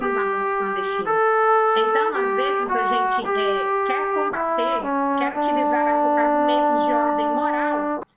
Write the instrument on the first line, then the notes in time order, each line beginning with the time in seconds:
trombone
0.00 G4
1.05 A4
2.13 G4
2.68 F#4
3.24 G4
4.32 E4
4.82 C#4
5.33 D4